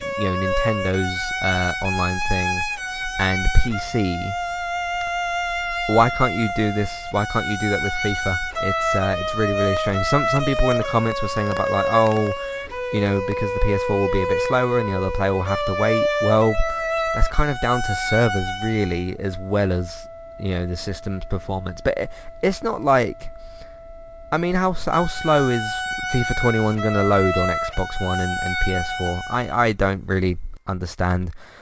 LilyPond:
\new Staff \with { instrumentName = "violin" } { \time 4/4 \tempo 4 = 65 cis''4 fis''4 gis''4 fis''4 | f''2.~ f''8. fis''16~ | fis''4~ fis''16 e''8 dis''4 e''8 dis''8 cis''16~ | cis''4.~ cis''16 b'2~ b'16~ |
b'8. d''4 e''4 fis''4~ fis''16~ | fis''8. e''2.~ e''16~ | e''2. fis''4~ | fis''4 e''4 fis''2 | }